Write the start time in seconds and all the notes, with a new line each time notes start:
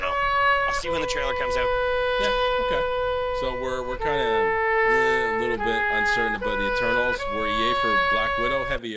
0.00 C#5
0.84 B4
3.99 A4
5.58 G#4
6.41 B4
7.18 C#5